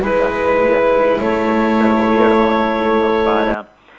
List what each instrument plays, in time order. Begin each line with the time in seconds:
0.00 double bass G#3, cello E4, saxophone B4, clarinet B4
1.20 double bass A3, saxophone A4, clarinet C#5